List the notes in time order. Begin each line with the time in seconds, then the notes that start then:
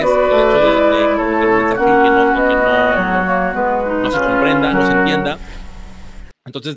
0.00 B3 F#4 B4 D5
0.30 A3
0.59 G#3 E4
1.17 A3 A4 C#5
1.75 A#3 C#4 F#4 F#5
2.33 B3 D#5
2.66 B3
2.95 F#3 C#5
3.25 A#3
3.52 G#3 B3 B4
3.85 D#4
4.11 C#3 C#4 F4
4.71 F#3 F#4 A#4